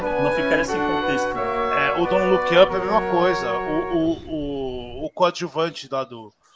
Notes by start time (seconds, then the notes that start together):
0.00 B3 D4 B4 G#5
0.34 C#4 E4
0.67 D4 F#4 A4 F#5
1.01 B4
1.34 A#3 C#5 E5
2.02 B3 B4 D5
2.68 F#3 A#4 C#5